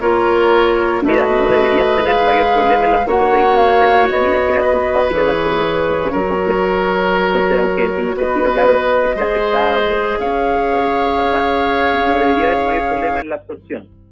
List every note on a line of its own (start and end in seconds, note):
0.00 1.02 A#3
0.00 1.03 F4
0.00 1.03 A#4
0.00 1.02 C#5
1.03 2.05 A3
1.03 2.01 F#4
1.03 3.07 B4
1.03 2.06 D#5
2.01 3.06 G#3
2.01 3.03 G#4
2.01 3.07 F5
3.06 4.08 A#3
3.06 5.10 F#4
3.06 4.59 C#5
3.06 3.56 F#5
3.56 4.07 F5
4.09 5.10 B3
4.09 5.10 D#5
4.61 6.12 B4
5.10 6.12 E3
5.10 6.12 G#4
5.10 8.17 C#5
6.12 8.14 F#3
6.12 9.17 F#4
6.12 8.15 A#4
8.14 9.15 B3
8.14 9.16 B4
8.14 10.19 D#5
9.15 10.16 G#3
9.15 13.22 G#4
9.15 10.17 C5
10.19 13.22 C#4
10.19 13.22 C#5
10.19 13.22 F5